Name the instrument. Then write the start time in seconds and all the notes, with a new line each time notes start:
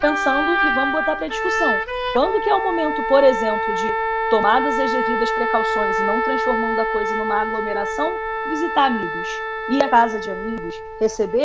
oboe
0.00 G4
1.29 A4
1.86 B4
2.21 A4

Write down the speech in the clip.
pensando e vamos botar para discussão. Quando que é o momento, por exemplo, de tomadas as devidas precauções e não transformando a coisa numa aglomeração, visitar amigos, ir à casa de amigos, receber